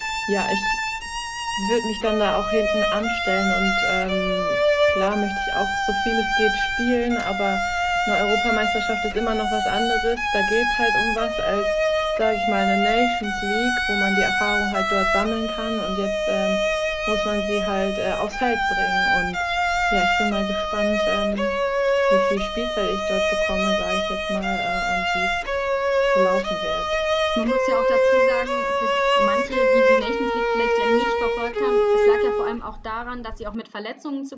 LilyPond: \new Staff \with { instrumentName = "violin" } { \time 4/4 \tempo 4 = 59 a''4 ais''4 dis''4 f''4 | d''4 g''2 f''4~ | f''4 fis''4 gis''4 dis''4 | f''4 fis''4. e''8 dis''4~ |
dis''2 g''4 f''4 | dis''4 cis''4 dis''2 | f''4 cis''4 dis''4 c''4 | cis''4 c''8 ais'4. gis'4 | }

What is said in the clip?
ja, ich würde mich dann da auch hinten anstellen und ähm, klar möchte ich auch so viel es geht spielen, aber eine Europameisterschaft ist immer noch was anderes. Da geht es halt um was als, sage ich mal, eine Nations League, wo man die Erfahrung halt dort sammeln kann und jetzt ähm, muss man sie halt äh, aufs Feld bringen. Und ja, ich bin mal gespannt, ähm, wie viel Spielzeit ich dort bekomme, sage ich jetzt mal, äh, und wie es so laufen wird. Man muss ja auch dazu sagen, für manche, die die Nations League vielleicht ja nicht verfolgt haben, es lag ja vor allem auch daran, dass ihr auch mit Verletzungen zu